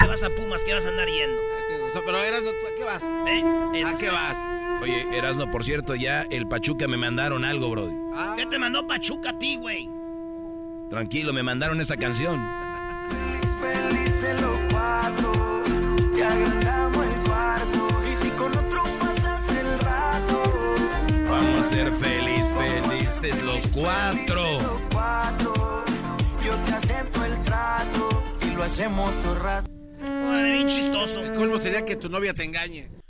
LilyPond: \new Staff \with { instrumentName = "cello" } { \time 4/4 \tempo 4 = 60 a'2. e'4 | f'2 e'2~ | e'1 | f'1~ |
f'1 | g'8 f'8 dis'4 e'4 d'4~ | d'1~ | d'2 cis'4 a4 | }